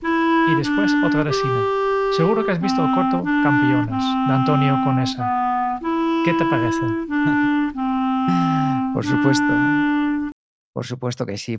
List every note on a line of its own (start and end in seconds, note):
0.02 0.62 E4
0.62 1.26 D4
1.27 2.56 G4
2.60 3.22 C4
3.22 3.87 D4
3.88 5.15 C4
5.15 5.79 B3
5.80 7.07 E4
7.07 7.72 D4
7.73 9.02 C4
9.02 10.31 D4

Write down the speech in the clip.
Y después otra de cine. Seguro que has visto el corto Campeones, de Antonio Conesa. ¿Qué te parece? Por supuesto. Por supuesto que sí.